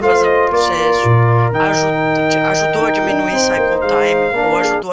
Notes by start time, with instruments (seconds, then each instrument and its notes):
0.00 tuba A3, trombone F4, horn C5, trumpet F5
0.23 trumpet D#5
0.50 tuba A#3, horn A#4, trumpet D5
1.04 tuba A#2
1.50 tuba D#3, trombone D#4, trumpet G5
2.78 tuba D#4
3.07 tuba D4
3.30 tuba C4, horn C5
3.56 tuba A#3
3.81 tuba G#3, trumpet F5
4.31 tuba A#3, trombone D4, horn A#4
4.60 horn G#4